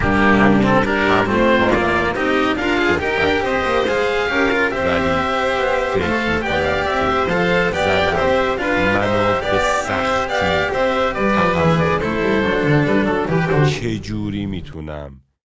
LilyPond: <<
  \new Staff \with { instrumentName = "oboe" } { \time 4/4 \tempo 4 = 140 g'4. a'8 ais'4 c''4 | d''4 dis''4 f''4 g''4 | dis''4 f''2 e''4~ | e''2 f''4 g''8 f''8 |
e''4 f''4 g''4 e''4 | f''4 e''4 d''4 e''4 | f''4 e''4 d''4 e''8 d''8 | c''2 b'8 a'8 b'8 c''8 | }
  \new Staff \with { instrumentName = "violin" } { \time 4/4 d'2 g'4 f'4~ | f'4 g'4 f'4 ais'4 | c''2 ais'4 c''4~ | c''2. d''4~ |
d''8 c''4. d''4 c''4 | b'4 c''4 d''4 c''4 | d''4 c''4 b'2 | a'2. g'4 | }
  \new Staff \with { instrumentName = "cello" } { \time 4/4 ais4. c'8 d'4 c'4 | ais4 dis'4 ais'8 gis'8 g'4~ | g'4 gis'4 g'8 f'8 g'4~ | g'2 a'4 g'4~ |
g'4 a'4 g'2 | f'4 g'2.~ | g'2. gis'4 | e'4 d'2 g'8 fis'8 | }
  \new Staff \with { instrumentName = "double bass" } { \time 4/4 g2. a4 | ais4 c'4 d'4 dis'8 d'8 | c'8 ais8 gis4 cis'4 c'4~ | c'4 b4 a4 b4 |
c'4 f4 b4 c'4 | d'4 dis'4 b4 c'4 | b4 c'4 g8 f8 e4 | a8 g8 fis8 d8 g8 fis8 e8 d8 | }
>>